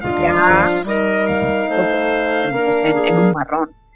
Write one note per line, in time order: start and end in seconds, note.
0.00 0.43 G#3
0.00 0.83 D4
0.00 0.86 F4
0.00 0.83 F5
0.43 0.83 F3
0.83 1.66 G3
0.83 2.50 D#4
0.83 1.69 A#4
0.83 1.27 D#5
1.27 3.34 F5
1.68 2.51 A3
1.68 2.52 C5
2.51 3.34 A#3
2.51 3.34 D4
2.51 2.94 A#4
2.94 3.34 G#4